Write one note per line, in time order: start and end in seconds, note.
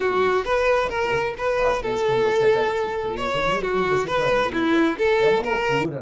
0.00 0.44 F#4
0.44 0.89 B4
0.89 1.34 A#4
1.38 1.82 B4
1.82 3.16 A4
3.16 3.62 C#5
3.62 4.07 F#4
4.07 4.52 B4
4.52 4.97 E4
4.98 5.43 A4
5.43 5.85 A#4